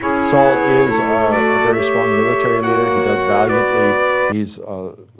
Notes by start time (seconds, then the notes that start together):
0.00 C#4 E4 G#4 C#5
0.43 B3
0.87 A3 A4
1.31 F#4 D5
1.72 G4 C#5 E5
2.60 A#3 F#4 F#5
3.46 B3 B4 D5